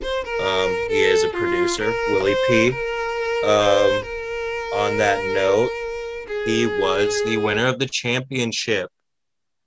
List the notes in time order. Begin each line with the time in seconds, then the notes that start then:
0.02 C5
0.24 A#4
0.88 A4
1.33 F4
1.79 A#4
2.23 C5
2.70 A#4
3.58 C5
4.02 A#4
6.27 G#4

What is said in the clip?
Um, he is a producer, Willie P. Um, on that note, he was the winner of the championship.